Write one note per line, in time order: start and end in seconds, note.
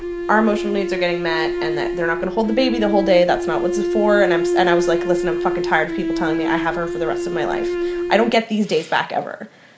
0.00 2.43 F4
2.45 3.26 E4
3.26 5.87 F4
5.87 6.69 E4
6.69 8.31 F4